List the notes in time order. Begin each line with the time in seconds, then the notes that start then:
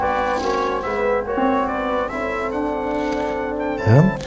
0.00 B3 F#4 B4 D5
0.41 A#3 C#4 F#4 C#5
0.82 G#3 B3 B4 E5
1.24 A#3 F#4 C#5
1.66 B3 B4 D5
2.08 C#4 E4 A4 E5
2.51 D4 F#5
3.58 G5
3.77 C#4 E4 A5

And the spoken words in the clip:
Ja?